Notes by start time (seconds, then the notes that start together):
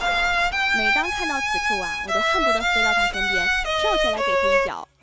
0.00 F5
0.51 G5
1.03 G#5
2.08 E5
2.60 F5
3.13 F#5
3.64 D#5
4.16 C#5